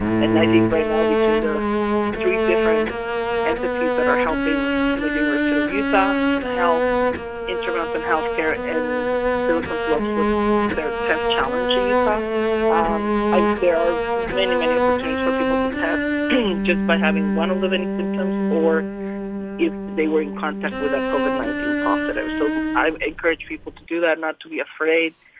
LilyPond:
\new Staff \with { instrumentName = "cello" } { \time 4/4 \tempo 4 = 84 a,4 a4 gis4 a4 | ais4 b4 cis'4 d'4 | cis'4 b4 ais2 | b4. ais8 gis4 ais4 |
b4 a4 gis4 ais4 | b4 c'4 d'4 g4~ | g1~ | g4 c'4 d'4 dis'4 | }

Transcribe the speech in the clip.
and I think right now between the three different entities that are helping, you know, University of Utah Health, Intermountain Healthcare and Silicon Slopes with their test challenge in Utah. Um, I, there are many, many opportunities for people to test just by having one of the many symptoms or if they were in contact with a COVID-19 positive. So I encourage people to do that, not to be afraid.